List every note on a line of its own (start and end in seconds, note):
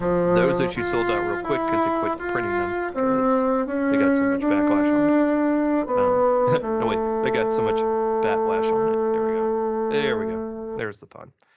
0.00 0.72 F3
0.75 1.43 F4
1.43 2.16 E4
2.19 2.92 F4
2.94 3.66 C4
3.66 4.39 C#4
4.40 5.86 D4
5.86 6.59 B3
6.61 10.80 A3